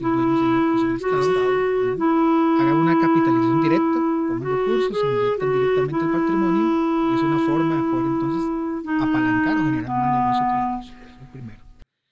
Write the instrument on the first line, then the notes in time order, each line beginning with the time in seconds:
clarinet
0.00 E4
1.00 F#4
1.97 E4
4.41 F#4
4.90 G#4
5.37 F#4
5.89 E4
8.83 D#4
9.84 B3